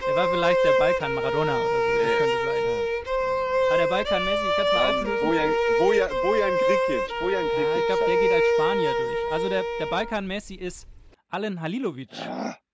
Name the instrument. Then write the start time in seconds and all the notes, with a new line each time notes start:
violin
0.00 C5
0.99 A#4
3.05 C5
4.05 D5
5.04 A#4
6.09 C5
7.08 A#4